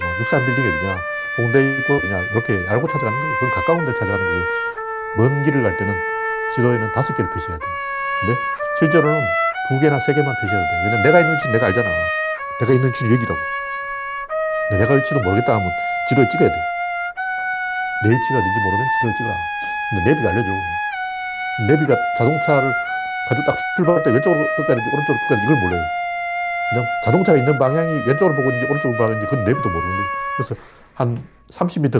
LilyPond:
\new Staff \with { instrumentName = "trumpet" } { \time 4/4 \tempo 4 = 63 c''4 d''2 c''4 | ais'4 a'2. | cis''4 d''8 e''8 fis''4 f''4 | dis''4 cis''2 dis''4 |
f''2 fis''4 a''4 | gis''2 fis''4 f''4 | fis''4 dis''4 gis''4 f''4~ | f''4 dis''2 cis''4 | }